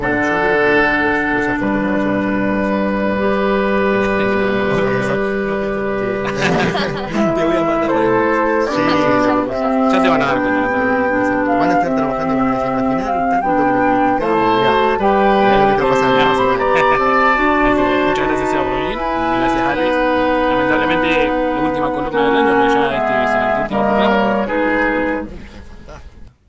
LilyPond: <<
  \new Staff \with { instrumentName = "flute" } { \time 4/4 \tempo 4 = 76 fis''2 d''2~ | d''1~ | d''4 e''4 c''4 d''4 | e''4 g''4. f''8 e''4~ |
e''8 f''8 g''4 a''4 g''4 | a''8. b''16 ais''8 a''2~ a''8 | gis''4 fis''2. | gis''4 e''4 dis''8 cis''8 b'4 | }
  \new Staff \with { instrumentName = "oboe" } { \time 4/4 a'2 b'2~ | b'1~ | b'2 a'4 g'4~ | g'1~ |
g'2 c''4 b'4 | c''4 d''4. c''8 b'4~ | b'1 | fis'4 gis'4 ais'4 gis'4 | }
  \new Staff \with { instrumentName = "clarinet" } { \time 4/4 d'1 | g'1~ | g'4 e'2 d'4 | c'4 d'8 c'8 d'4 c'4~ |
c'4 d'4 e'8 fis'8 g'4~ | g'2 fis'2 | e'4 dis'2. | cis'4 b4 ais4 dis'4 | }
  \new Staff \with { instrumentName = "bassoon" } { \time 4/4 d2 g2~ | g1~ | g4 gis4 a4 b4 | c'4 b2 c'4~ |
c'4 b4 a4 g4 | c'4 b8 c'8 d'4 dis'4 | e'4 b2. | ais4 gis4 g4 gis4 | }
>>